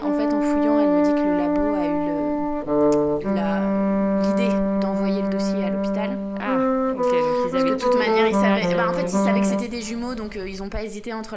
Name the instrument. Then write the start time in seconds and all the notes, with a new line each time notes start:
bassoon
0.00 D4
2.65 D3
3.23 G3
6.44 C4
6.95 B3
7.50 C4
7.80 B3
8.03 A3
8.30 G3
8.60 F3
9.10 G3